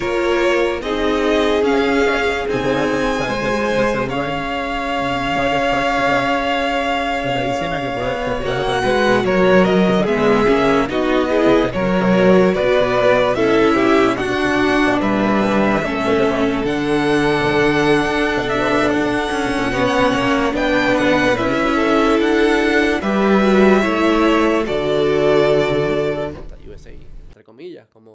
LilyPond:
<<
  \new Staff \with { instrumentName = "violin" } { \time 4/4 \tempo 4 = 73 cis''4 dis''4 f''4 gis''4~ | gis''4 f''2.~ | f''2~ f''16 fis''4 cis''8 dis''16~ | dis''16 e''4 dis''4 cis''4 d''8.~ |
d''16 e''4 fis''4 e''4.~ e''16~ | e''16 fis''2~ fis''16 e''8 fis''4~ | fis''4 g''8 fis''8 e''4 fis''4 | e''2 d''2 | }
  \new Staff \with { instrumentName = "violin" } { \time 4/4 ais'4 gis'2. | c''4 cis''2.~ | cis''2~ cis''8. b'8 ais'8.~ | ais'16 gis'4 fis'8 gis'8 ais'4 b'8.~ |
b'16 a'8 g'8 fis'4 b'4 a'8.~ | a'1 | cis''4 b'4. a'4. | b'4 cis''4 a'2 | }
  \new Staff \with { instrumentName = "viola" } { \time 4/4 f'4 dis'4 cis'4 dis'4 | gis'1~ | gis'2~ gis'16 fis'4.~ fis'16~ | fis'16 b8 cis'8 dis'8 e'8 fis'4.~ fis'16~ |
fis'16 e'4 d'2 cis'8.~ | cis'16 d'2.~ d'8. | cis'4 d'4 e'2 | g'8 fis'8 e'4 fis'2 | }
  \new Staff \with { instrumentName = "cello" } { \time 4/4 ais4 c'4 cis'4 c'4 | gis4 cis'2.~ | cis'4.~ cis'16 b8 ais8 gis8 fis8.~ | fis16 gis8 ais8 b4 fis4 b8.~ |
b16 cis'4 d'4 g4 a8.~ | a16 d4.~ d16 d'4. cis'8 | b8 ais8 b4 cis'4 d'4 | g4 a4 d2 | }
>>